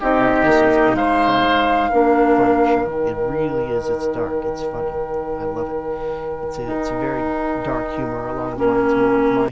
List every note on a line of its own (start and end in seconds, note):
0.00 0.45 C4
0.00 1.91 D#4
0.00 0.95 G4
0.00 0.95 D#5
0.45 0.93 A#3
0.94 1.89 G#3
0.94 1.89 C5
0.94 2.85 F5
1.89 2.85 A#3
1.89 2.86 D4
1.89 9.48 A#4
2.85 6.66 D#3
2.85 8.56 D#4
2.85 9.48 G5
6.66 8.56 D#4
8.56 9.48 A#3
8.56 9.48 C#4